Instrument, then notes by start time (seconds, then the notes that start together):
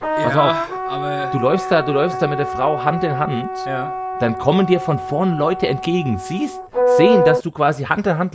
trombone
0.02 D#4
0.34 E4
0.69 F#4
6.74 B3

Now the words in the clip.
Pass ja, auf. aber. Du läufst da, du läufst da mit der Frau Hand in Hand ja. dann kommen dir von vorn Leute entgegen, siehst, sehen, dass du quasi Hand in Hand